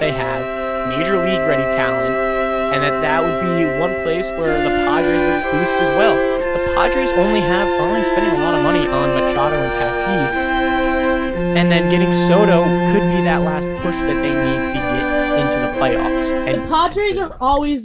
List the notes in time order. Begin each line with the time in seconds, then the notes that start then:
0.00 C4 G4 C5 E5
4.42 D4 F4 F5
4.91 B4 G5
5.41 E4 G4 C5
6.40 F4 A5
7.90 E4
8.35 D4 D5
8.86 C4
9.34 A#3 G5
10.32 C4 E4 C5
11.33 F3 F4 A5
13.76 C4 G5
13.82 E4
14.74 B3 D4 D5
15.73 C4 E4 C5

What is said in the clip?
they have, major league ready talent, and that that would be one place where the Padres would boost as well. The Padres only have are only spending a lot of money on Machado and Tatis. And then getting Soto could be that last push that they need to get into the playoffs. And the Padres are always